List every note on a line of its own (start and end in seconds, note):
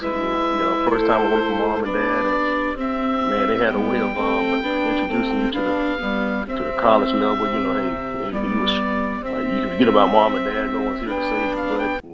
0.00 0.92 G#3
0.00 1.84 E4
0.00 0.93 B4
0.00 0.90 E5
0.90 1.84 A3
0.90 1.87 A4
0.90 1.82 C5
1.84 2.74 B3
1.84 2.76 D4
1.84 12.00 G4
1.84 2.77 D5
2.74 3.66 C4
2.74 3.67 C4
2.74 3.68 E5
3.67 4.15 G3
3.67 4.13 B3
3.67 5.52 G5
4.15 4.61 A3
4.15 4.62 C4
4.61 5.07 B3
4.61 5.08 D4
5.07 5.52 A3
5.07 5.53 C4
5.52 5.98 B3
5.52 5.98 D4
5.52 6.45 F5
5.98 6.46 G3
5.98 6.44 B3
6.46 7.37 C4
6.46 8.31 C4
6.46 8.33 E5
7.37 8.29 C3
8.31 9.20 G3
8.31 9.23 B3
8.31 9.24 D5
9.20 11.05 C4
9.20 11.09 E5
11.05 11.99 B3
11.05 11.97 D4
11.05 11.55 G5
11.56 11.78 F5
11.78 12.00 G5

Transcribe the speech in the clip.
You, you know, first time away from mom and dad, and man, they had a way of um, introducing you to the to the college level, you know, hey, you was like you can forget about mom and dad. No one's here to save you, but